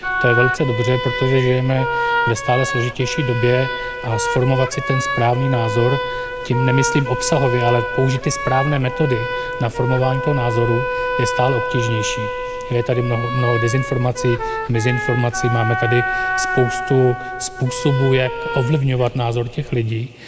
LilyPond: \new Staff \with { instrumentName = "oboe" } { \time 4/4 \tempo 4 = 102 fis'4 b'2 ais'4 | cis''4 b'2 ais'8 b'8 | cis''4 b'2 ais'4 | b'2 cis''4 b'4~ |
b'8 ais'8 b'2.~ | b'2 cis''2 | b'8 a'8 gis'4 fis'2~ | fis'2 b'4 ais'4 | }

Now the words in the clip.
To je velice dobře, protože žijeme ve stále složitější době a sformovat si ten správný názor, tím nemyslím obsahově, ale použít ty správné metody na formování toho názoru je stále obtížnější. Je tady mnoho, mnoho dezinformací, mezinformací, máme tady spoustu způsobů, jak ovlivňovat názor těch lidí.